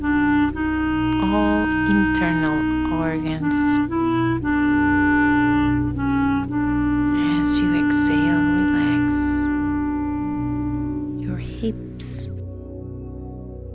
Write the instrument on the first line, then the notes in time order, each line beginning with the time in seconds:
clarinet
0.00 D4
0.52 D#4
3.38 D4
3.88 E4
4.40 D4
5.93 C#4
6.48 D4